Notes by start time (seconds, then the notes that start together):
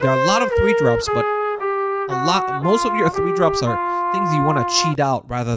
0.00 C5
0.50 A#4
1.06 G#4
1.59 G4
2.09 F#4
2.62 F4
3.13 G4
3.65 F4